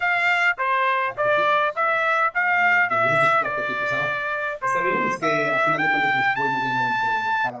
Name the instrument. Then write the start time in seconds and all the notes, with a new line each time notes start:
trumpet
0.00 F5
0.58 C5
1.17 D5
1.75 E5
2.34 F5
2.89 E5
3.43 D5
4.61 C5
5.21 E5
5.78 G5
6.35 A5